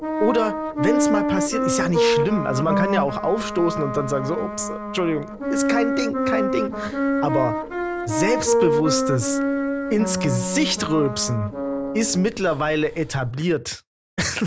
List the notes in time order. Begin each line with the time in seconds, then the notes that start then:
0.00 D#4
0.74 D4
1.50 C4
1.93 A#3
2.26 G#3
2.66 G3
3.06 G#3
5.39 C#4
6.12 C4
6.71 G#3
6.91 C#4
7.26 D#4
7.70 F4
8.08 D#4
8.45 A#3
8.83 C4
9.19 C#4
9.98 F#3
10.75 G#3
11.50 C#3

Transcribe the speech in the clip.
Oder wenn es mal passiert, ist ja nicht schlimm. Also man kann ja auch aufstoßen und dann sagen so, ups, Entschuldigung, ist kein Ding, kein Ding. Aber selbstbewusstes ins Gesicht röpsen ist mittlerweile etabliert